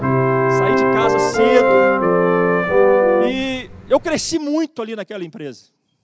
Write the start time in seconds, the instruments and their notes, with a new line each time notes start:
0.00 tuba C3, trombone E4, horn G4, trumpet C5
0.68 tuba C4
0.99 tuba A#3, trombone D4
1.33 tuba A3, trombone C4, horn C5, trumpet F5
1.68 tuba G3
1.99 tuba F3, horn A4, trumpet D5
2.66 tuba G3, trombone B3, horn G4
3.01 horn F4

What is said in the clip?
saí de casa cedo. E eu cresci muito ali naquela empresa,